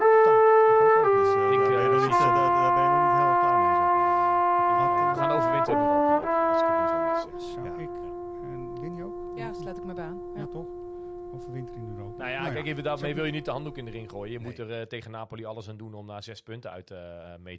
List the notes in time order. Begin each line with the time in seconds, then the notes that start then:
0.00 A4
1.03 G4
2.10 F4
5.16 E4
5.69 D4
6.22 E4
7.25 F4